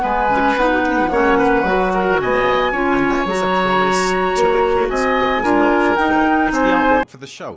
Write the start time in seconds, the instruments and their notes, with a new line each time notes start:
0.00 bassoon G#3, clarinet B3, oboe B4, flute G#5
0.30 clarinet C#4
0.55 bassoon B3, clarinet D#4, flute F#5
1.10 bassoon A#3, clarinet C#4, oboe C#5
1.38 oboe B4
1.64 bassoon F#3, clarinet F#4
1.93 oboe A#4
2.19 bassoon B3, oboe D#5, flute G#5
2.72 bassoon C#4, clarinet F4, oboe C#5
3.25 bassoon F#3, clarinet F#4, flute A#5
4.35 bassoon A#3
4.89 bassoon C4, oboe D#5, flute G#5
5.42 bassoon D4, clarinet F4, oboe A#4
5.95 clarinet D#4, bassoon D#4, flute G5
6.51 bassoon C4, oboe C5, flute G#5